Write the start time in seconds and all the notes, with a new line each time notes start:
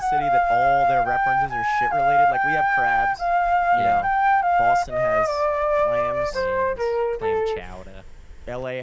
0.00 F#5
0.20 F5
1.05 G5
1.49 G#5
1.91 F5
2.32 G5
3.18 F5
4.02 G5
4.42 F5
4.89 D#5
5.27 D5
6.33 C5
6.76 A#4
7.20 A4